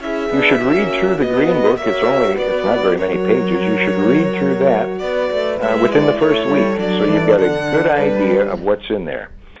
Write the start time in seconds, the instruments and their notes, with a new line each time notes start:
0.00 cello C#4, horn E4 G#4, violin E5
0.29 cello B3, horn D4
0.59 cello A#3, horn C#4 F#4
1.18 cello B3, horn B3, violin D#5
1.76 cello A#3, horn F#4 C#5, violin E5
2.34 cello B3, horn B4, violin D5
2.94 cello F#3, horn A#4, violin C#5
4.98 cello B3, violin D5
5.04 horn B4
5.30 cello A3
5.60 cello G#3, horn E4, violin E5
5.91 violin D5
6.20 cello A3, horn A4, violin C#5
6.48 cello G3
6.77 cello F#3, horn D4, violin D5
7.06 cello E3
7.38 cello D3, violin F#5
7.94 cello G3, violin B4
8.26 horn G4